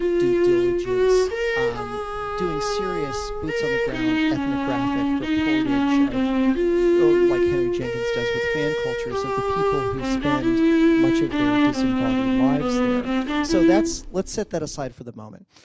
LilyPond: \new Staff \with { instrumentName = "viola" } { \time 4/4 \tempo 4 = 138 f'2 fis'4 ais'4 | gis'1 | ais'4 dis'4 cis'2 | dis'4 cis'4 c'4 f'4~ |
f'2 ais'2~ | ais'4 g'2 c'8 d'8 | e'2 d'4 c'4~ | c'4 b4 c'8 d'8 e'4 | }